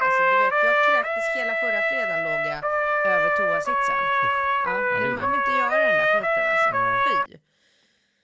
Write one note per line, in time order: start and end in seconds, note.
0.00 0.51 C5
0.51 1.02 D5
1.03 2.58 E5
2.61 3.65 D5
3.65 4.65 C#5
4.65 5.17 B4
5.21 5.69 C#5
5.69 6.21 D#5
6.22 6.72 E5
6.72 7.24 C#5